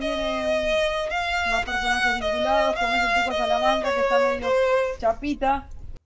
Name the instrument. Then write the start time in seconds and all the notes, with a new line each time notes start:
violin
0.00 D#5
1.10 F5
1.66 F#5
2.20 D#5
2.75 F5
3.30 D#5
3.83 C#5
4.42 C5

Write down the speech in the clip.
vienen más personajes vinculados, como es el Tuco Salamanca, que está medio chapita.